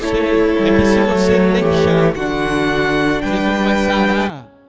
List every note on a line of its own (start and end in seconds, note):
0.00 0.54 A3
0.00 1.08 E4
0.00 1.60 A4
0.00 2.14 C#5
0.58 1.08 G3
1.08 1.61 F#3
1.08 2.16 A3
1.60 2.15 E3
1.60 2.14 G4
2.14 3.22 D3
2.14 4.30 D4
2.14 3.23 F#4
2.14 3.21 F#5
3.21 4.30 G3
3.21 4.30 B4
3.21 4.28 G5